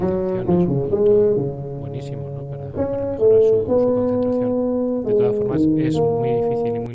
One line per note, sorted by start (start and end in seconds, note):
0.00 0.43 F#3
0.46 0.67 F3
0.67 0.90 C#3
0.91 1.36 G#3
1.36 2.73 C#3
2.76 3.18 C#4
3.18 3.64 A3
3.67 5.04 B3
5.04 5.50 G#3
5.50 5.94 D#3
5.94 6.85 A#3